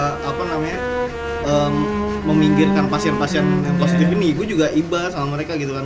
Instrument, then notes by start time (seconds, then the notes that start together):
cello
0.00 A#3
0.74 B3
1.10 A#3
1.49 G#3
2.21 G3
2.88 G#3
3.29 F#3
3.63 F3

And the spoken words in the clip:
apa namanya em, meminggirkan pasien-pasien yang Iya, positif iya. ini. Gue juga iba sama mereka gitu kan.